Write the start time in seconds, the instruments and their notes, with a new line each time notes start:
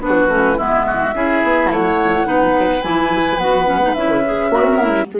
0.00 bassoon B3, clarinet D4, oboe F#4, flute B4
0.28 bassoon A3, clarinet C#4
0.57 bassoon G#3, clarinet B3, oboe E4, flute E5
0.86 oboe F#4
1.14 bassoon C#4, clarinet E4, oboe G#4
1.43 bassoon B3
1.69 bassoon A3, oboe C#5, flute F#5
2.23 bassoon B3, clarinet D#4, oboe B4
2.82 bassoon E3, clarinet E4, flute G#5
3.37 bassoon B3, clarinet F#4, flute F#5
3.65 clarinet C#4
3.82 clarinet D#4
3.94 bassoon C#4, clarinet E4, flute E5
4.25 clarinet G#4
4.50 clarinet F#4, oboe A#4
4.80 clarinet E4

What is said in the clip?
coisas na minha vida, né? Sair me, me, me questionando sobre muita coisa. Foi um momento